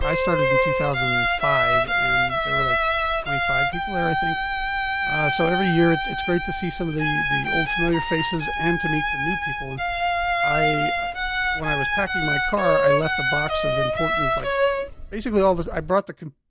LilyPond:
\new Staff \with { instrumentName = "violin" } { \time 4/4 \tempo 4 = 129 c''2 f''4 e''4 | f''4 e''2 f''4 | g''1~ | g''2. gis''4 |
g''8 gis''8 ais''4 gis''2~ | gis''4 f''2. | fis''4 gis''4 fis''4 cis''4 | fis''4 dis''4 e''4 cis''4 | }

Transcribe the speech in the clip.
I started in 2005, and there were like 25 people there, I think. Uh, so every year, it's it's great to see some of the the old familiar faces and to meet the new people. And I, when I was packing my car, I left a box of important, like basically all this. I brought the com-